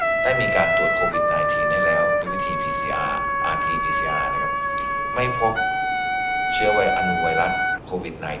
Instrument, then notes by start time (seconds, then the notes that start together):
trumpet
0.00 E5
1.13 D5
2.26 C#5
5.55 F#5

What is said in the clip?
ได้มีการตรวจโควิด -19 ให้แล้วด้วยวิธี PCR RT PCR นะครับ ไม่พบเชื้อไวอนุไวรัสโควิด